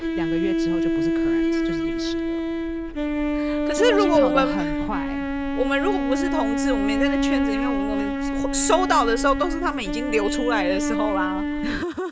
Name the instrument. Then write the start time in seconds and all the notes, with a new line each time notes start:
viola
0.00 E4
2.94 D4
4.90 C#4
9.85 D4